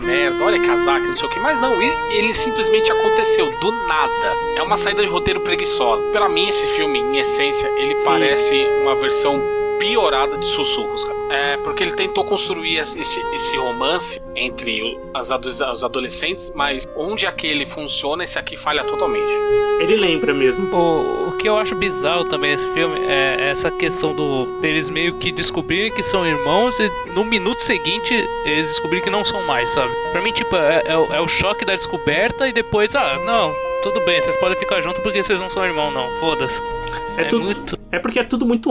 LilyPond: \new Staff \with { instrumentName = "violin" } { \time 4/4 \tempo 4 = 51 f'4 ais'4 a'4 ais'4 | gis'1~ | gis'2. ais'4 | c''1 |
gis'4 fis'2.~ | fis'2 b'4 ais'4~ | ais'1 | c''2 ais'2 | }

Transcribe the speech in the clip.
merda, olha casaco, não sei o que. Mas não, ele simplesmente aconteceu do nada. É uma saída de roteiro preguiçosa. Pra mim, esse filme, em essência, ele Sim. parece uma versão piorada de sussurros, cara. É, porque ele tentou construir esse, esse romance entre as os adolescentes, mas onde aquele funciona, esse aqui falha totalmente. Ele lembra mesmo. O, o que eu acho bizarro também nesse filme é essa questão do deles meio que descobrirem que são irmãos e no minuto seguinte eles descobrirem que não são mais, sabe? Pra mim, tipo, é, é o, é o choque da descoberta e depois, ah, não, tudo bem, vocês podem ficar juntos porque vocês não são irmãos, não, foda-se. É É, tudo- muito. É porque é tudo muito